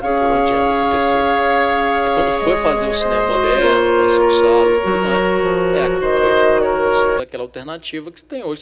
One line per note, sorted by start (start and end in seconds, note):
0.00 2.41 C#4
0.00 3.30 G#4
0.00 3.00 C#5
0.00 2.39 F5
2.39 3.60 G#3
2.39 3.59 D#5
3.00 4.20 C5
3.30 3.58 F#4
3.58 4.80 A#3
3.58 4.78 F4
3.58 6.01 C#5
4.20 6.00 A#4
4.83 5.42 F#3
4.83 7.20 F#4
5.42 6.00 F3
6.00 7.20 D#3
6.00 6.61 C5
6.00 6.61 D#5
6.61 7.20 A#4
6.61 7.20 C#5